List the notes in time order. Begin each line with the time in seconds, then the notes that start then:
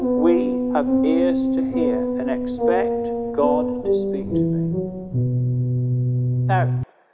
0.00 B3
0.85 C4
1.72 B3
2.58 A#3
3.41 B3
3.83 G3
4.30 E3
4.71 F#3
5.12 B2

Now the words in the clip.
we have ears to hear and expect God to speak to me. Now,